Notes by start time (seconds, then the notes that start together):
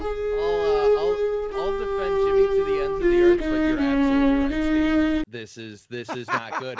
0.00 G#4
1.51 G4
3.01 F4
3.39 D#4
3.77 C#4
4.50 D#4